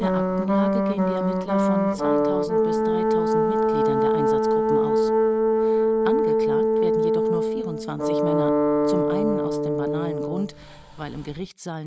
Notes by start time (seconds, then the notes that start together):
0.00 F#3
0.46 G3
0.96 F#3
1.46 G3
1.97 D3
2.46 A3
7.97 D3